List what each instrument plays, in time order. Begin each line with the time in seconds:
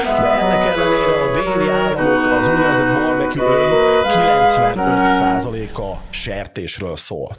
0.00 clarinet B3, oboe B4, flute E5
0.06 bassoon G#3
0.38 bassoon F#3, flute D#5
0.73 bassoon E3, clarinet G#4, flute C#5
1.45 bassoon F#3, clarinet F#4, oboe A#4
1.94 bassoon B2, clarinet D#4, oboe F#4, flute B4
3.34 bassoon B3, clarinet F#4, oboe B4, flute D#5
3.69 bassoon A#3
4.03 bassoon G#3, clarinet G#4, flute F5
4.73 bassoon F#3, clarinet C#4, oboe A#4, flute F#5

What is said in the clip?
de ennek ellenére a déli államok az úgynevezett barbecue öv 95%-a sertésről szól.